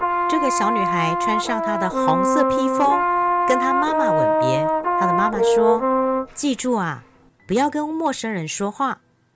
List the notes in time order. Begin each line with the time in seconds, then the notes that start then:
0.00 F4
1.45 E4
1.92 C4
2.90 F4
3.87 D#4
4.83 F4
5.36 A#3
5.78 C4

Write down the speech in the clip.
这个小女孩穿上她的红色披风，跟她妈妈吻别。她的妈妈说：“记住啊，不要跟陌生人说话。”